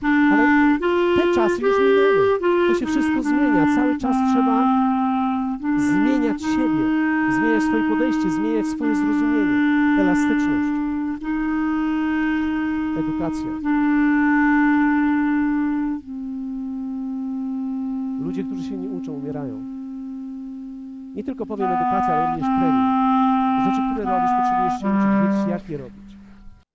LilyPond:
\new Staff \with { instrumentName = "clarinet" } { \time 4/4 \tempo 4 = 75 d'4 f'4 g'4 f'8 dis'8 | d'4 c'2 d'4 | dis'2. d'4~ | d'2 dis'2~ |
dis'4 d'2. | c'1~ | c'2. b4 | c'2 b4 g4 | }